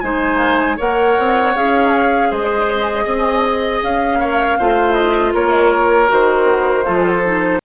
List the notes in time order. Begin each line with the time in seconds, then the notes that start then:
0.00 G#3 D#4 C5 G#5
0.76 A#3 A#4 C#5 F#5
1.18 C4
1.55 C#4 G#4 F5
2.30 G#3 C5 D#5
3.04 C4 D#5
3.82 C#4 F5
4.19 A#4 C#5
4.58 A3 F4 C5
4.94 D#5
5.33 A#3 A#4 C#5
6.07 D#3 F#4 C5
6.85 F3 F4 A4
7.24 D#4